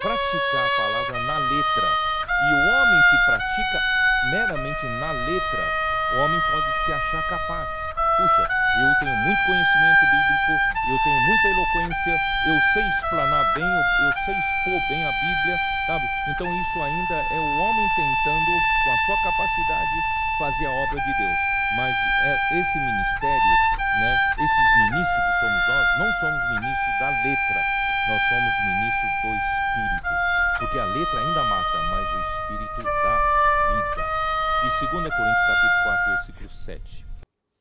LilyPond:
\new Staff \with { instrumentName = "oboe" } { \time 4/4 \tempo 4 = 53 cis''4 dis''4 f''4 fis''4 | dis''2. e''8 fis''8 | g''4. a''4 g''4 e''8 | f''8 g''2 a''4.~ |
a''2~ a''8 g''4.~ | g''8 a''8 g''8 a''8 f''4. g''8~ | g''2~ g''8 f''8 dis''4~ | dis''4 d''4 dis''4 f''4 | }